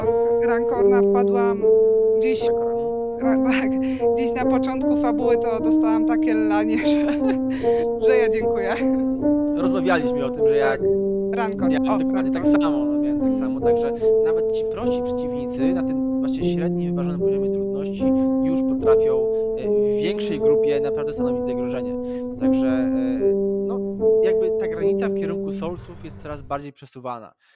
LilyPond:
\new Staff \with { instrumentName = "tuba" } { \time 4/4 \tempo 4 = 75 ais4 g4 a4 ais4 | c'4 ais8 c'8 d'8 ais8 dis'4~ | dis'8 d'8 c'8 ais8 a8 ais8 c'8 d'8 | c'8 b8 a8 g4 c'4 d'8~ |
d'8 c'8 ais8 a4 b4 c'8~ | c'8 f4 g4 c'4 a8~ | a8 gis4 a4 b4. | c'4 g4 a4 g4 | }